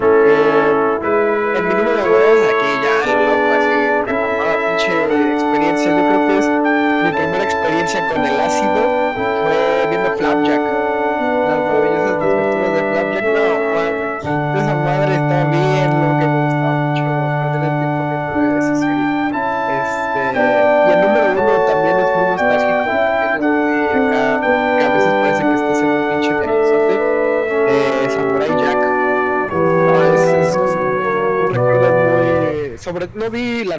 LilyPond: <<
  \new Staff \with { instrumentName = "trumpet" } { \time 4/4 \tempo 4 = 59 a'4 b'4 cis''4 d''4 | e''4 fis''4. g''8 a''4 | g''2 fis''2 | e''2 fis''2~ |
fis''2~ fis''8 g''8 a''4 | g''4 a''4 g''4 fis''4 | g''4 fis''4 e''2 | d''4 cis''8 d''16 e''16 cis''4 d''4 | }
  \new Staff \with { instrumentName = "horn" } { \time 4/4 e'2 a'4 gis'4 | a'1 | b'4 a'2 b'4~ | b'4 a'2.~ |
a'1 | d''4 cis''4 d''8 e''8 a'4 | b'4 a'4. b'8 a'8 g'8 | fis'4 g'4 fis'2 | }
  \new Staff \with { instrumentName = "trombone" } { \time 4/4 cis'4 e'2 d'4 | e'4 d'2 e'4 | d'4 e'4 d'2~ | d'4 cis'4 d'2~ |
d'2. e'4 | d'4 fis'4. e'8 d'4~ | d'2. cis'4 | d'4 b4. ais8 b4 | }
  \new Staff \with { instrumentName = "tuba" } { \time 4/4 a4 gis4 a4 b4 | cis'4 d'2 cis'4 | b4 cis'4 d'8 cis'8 b8 a8 | g4 a4 d2~ |
d2 d'4 cis'4 | b4 a4 b8 cis'8 d'8 c'8 | b8 g8 d'4 a2 | b4 e4 fis4 b,4 | }
>>